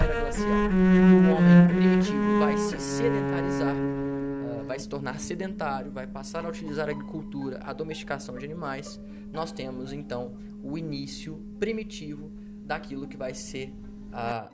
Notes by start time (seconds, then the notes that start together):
0.00 A#3
0.36 G#3
0.69 F#3
1.35 F3
1.71 F#3
2.03 G#3
2.74 C#3
4.79 G#3